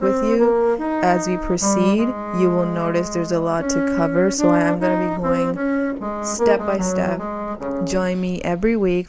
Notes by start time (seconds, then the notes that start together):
0.00 C4
0.38 A#3
0.77 D#4
1.61 G3
1.96 G#3
3.58 C#4
4.37 D4
4.79 D#4
5.22 C4
5.54 C#4
6.00 G#3
6.37 A#3
6.57 G#3
6.78 F#3
7.17 G#3
7.59 C#3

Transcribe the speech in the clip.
with you. As we proceed, you will notice there's a lot to cover. So I am going to be going step by step. Join me every week